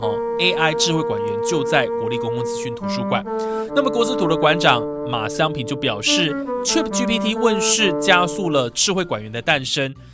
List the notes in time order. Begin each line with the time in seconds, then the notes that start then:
0.00 A#3
2.80 G3
3.24 A3
3.66 D3
6.05 D4
6.26 C#4
6.45 B3
6.67 A3
6.89 G3
7.33 A3
7.76 D3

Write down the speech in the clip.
哈，AI 智慧馆员就在国立公共资讯图书馆。那么国资图的馆长马湘平就表示，ChatGPT 问世加速了智慧馆员的诞生。